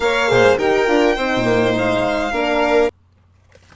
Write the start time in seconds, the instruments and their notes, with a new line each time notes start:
0.00 bassoon A#3, horn A#4, violin C#5 F5
0.27 horn G#4, violin C5
0.57 bassoon D#4, horn G4, violin A#4 G5
0.86 bassoon D4, horn F4
1.15 bassoon C4, horn D#4, violin C5
1.44 bassoon A#3
1.75 bassoon G#3, violin F5
2.31 bassoon A#3, horn D4, violin A#4